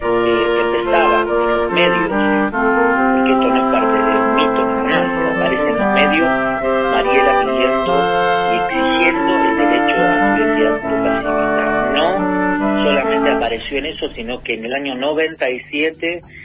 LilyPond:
<<
  \new Staff \with { instrumentName = "flute" } { \time 4/4 \tempo 4 = 143 d''2 c''4 d''4 | c''4 ais'4 a'4 g'4~ | g'4 c''2.~ | c''8. d''2 e''4~ e''16~ |
e''16 f''8 g''4 e''4 f''4~ f''16~ | f''8. g''4 a''4 f''4~ f''16~ | f''8. e''8 d''8 e''4 d''4~ d''16~ | d''2 e''2 | }
  \new Staff \with { instrumentName = "oboe" } { \time 4/4 ais'2 c''4 ais'4 | a'4 g'4 f'2 | e'2.~ e'8. a'16~ | a'4.~ a'16 g'2 c''16~ |
c''8. d''4 c''2~ c''16~ | c''4~ c''16 ais'8 a'2~ a'16~ | a'2~ a'16 g'8 fis'4~ fis'16~ | fis'4 a'4 b'4 a'8 g'8 | }
  \new Staff \with { instrumentName = "clarinet" } { \time 4/4 f'1~ | f'8 e'8 d'4 c'2~ | c'1~ | c'4.~ c'16 b4 c'4 g'16~ |
g'2~ g'8. a'4~ a'16~ | a'8. e'2. d'16~ | d'4.~ d'16 cis'4 a4~ a16~ | a4 d'2 cis'4 | }
  \new Staff \with { instrumentName = "bassoon" } { \time 4/4 ais,4 ais4 a4 ais4 | f4 g4 a8 ais8 c'4~ | c'4 a2~ a8. f16~ | f16 e8 f8 d8 g4 c4 c'16~ |
c'8. b4 c'4 f4~ f16~ | f8. c'4 cis'4 d'4 f16~ | f16 g8 a4 a,4 d4~ d16~ | d4 fis4 g4 a4 | }
>>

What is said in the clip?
eh, empezaba en los medios, porque esto no es parte de un mito nada más, aparece en los medios Mariela pidiendo y exigiendo el derecho a su identidad autopercibida. No solamente apareció en eso, sino que en el año 97